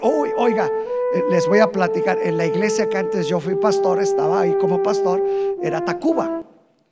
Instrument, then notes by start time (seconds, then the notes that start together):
horn
0.00 A4
0.86 B4
1.73 A4
3.43 G4
5.57 F4
6.01 E4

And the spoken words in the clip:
Uy, oiga, les voy a platicar, en la iglesia que antes yo fui pastor, estaba ahí como pastor, era Tacuba,